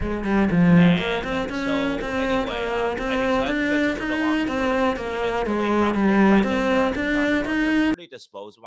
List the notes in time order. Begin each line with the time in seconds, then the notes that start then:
0.01 G#3
0.24 G3
0.50 F3
0.98 A#3
1.24 C4
1.49 C#4
2.01 C4
2.47 A#3
2.98 C4
3.47 D4
3.98 D#4
4.47 C4
4.96 A#3
5.45 G#3
5.94 G3
6.43 C4
6.95 D4
7.45 D#4